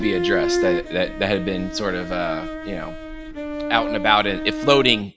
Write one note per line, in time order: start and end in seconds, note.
0.00 0.83 F4
0.83 3.33 D#4
3.34 4.17 D4
4.17 5.01 D#4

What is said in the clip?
be addressed. That that that had been sort of uh you know out and about and it floating